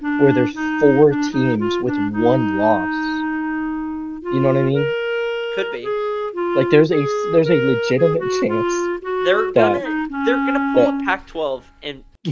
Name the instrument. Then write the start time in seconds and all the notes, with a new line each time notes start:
clarinet
0.00 D4
0.52 D#4
1.06 D4
1.30 D#4
1.58 F4
1.84 D4
2.10 D#4
4.22 F4
4.72 A#4
5.81 G#4
6.33 F4
6.88 G#4
7.42 A#4
7.95 G#4
8.17 F#4
8.46 F4
9.01 F#4
9.53 F4
9.80 D#4
10.09 C#4